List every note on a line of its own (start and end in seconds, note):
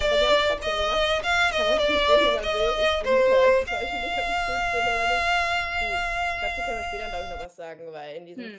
0.00 0.58 D5
0.61 1.22 D#5
1.23 1.52 F5
1.52 1.78 D#5
1.78 2.39 D5
2.42 3.03 D#5
3.04 3.64 C5
3.66 7.45 F5